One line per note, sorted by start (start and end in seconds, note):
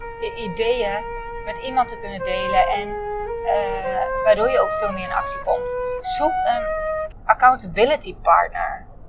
0.00 2.16 A#4
2.18 2.72 C5
2.72 3.26 G#4
3.26 3.81 A#4
3.83 4.36 C5
4.36 4.90 D#5
4.90 5.44 C#5
5.46 6.00 B4
6.01 6.52 F#5
6.52 7.07 D#5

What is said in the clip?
je ideeën met iemand te kunnen delen en uh, waardoor je ook veel meer in actie komt. Zoek een accountability partner.